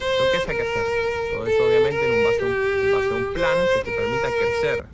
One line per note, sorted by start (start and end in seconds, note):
0.00 0.46 C5
0.47 1.43 A#4
1.45 1.90 A4
1.90 2.38 A#4
2.39 3.35 G4
3.36 3.84 C5
3.84 4.80 A#4